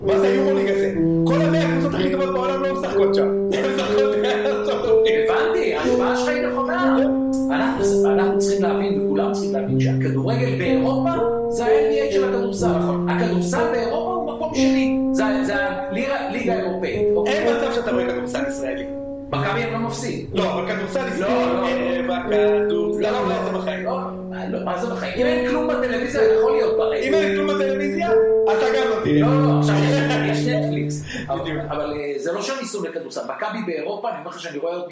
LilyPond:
\new Staff \with { instrumentName = "tuba" } { \time 4/4 \tempo 4 = 62 g4 e4 fis4 g4 | gis4 a4 b4 c'4 | g2 c4 c'8 ais8 | a8 g8 f4 ais4 c'4 |
cis'4 fis8 gis8 ais8 b8 cis'4 | cis4 fis4 b4 gis4 | fis2 b4 a4 | g4 a4 d2 | }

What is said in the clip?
מה זה היורו ליג הזה? כל המאה הקבוצות הכי טובות בעולם לא משחקות שם. הן משחקות בארצות הברית. הבנתי, ההשוואה שלך היא נכונה. אנחנו, אנחנו צריכים להבין, וכולם צריכים להבין, שהכדורגל באירופה זה ה-NBA של הכדורסל. נכון. הכדורסל באירופה הוא מקום שני. זה, הליגה ליגה האירופאית. אוקיי? אין מצב שאתה רואה כדורסל ישראלי. מכבי הם לא מפסיד. לא, אבל כדורסל ישראלי. לא, לא. ערב הכדורסל, אתה לא רואה את זה בחיים. לא, לא, מה זה בחיים? אם אין כלום בטלוויזיה, זה יכול להיות ברייט. אם אין כלום בטלוויזיה, אתה גם לא תראה. לא, לא, עכשיו יש- נטפליקס. אבל אה, זה לא שאני שונא כדורסל, מכבי באירופה, אני אומר לך שאני רואה עוד